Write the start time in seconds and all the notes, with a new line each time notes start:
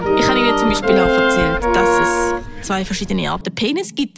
0.00 G3 D#4 A#4 D#5
0.43 D4
0.81 A3 C4 C5 F5
1.61 A#3 F4 A#4 C#5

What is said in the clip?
Ich habe ihnen zum Beispiel auch erzählt, dass es zwei verschiedene Arten Penis gibt.